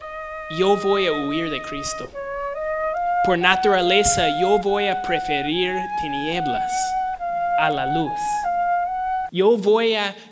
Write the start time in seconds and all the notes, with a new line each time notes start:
0.00 D#5
2.12 C#5
2.54 D#5
2.93 F5
3.38 F#5
3.79 F5
4.65 F#5
5.50 G#5
6.32 F#5
7.19 F5
7.71 F#5
8.04 G#5
8.44 F5
8.85 F#5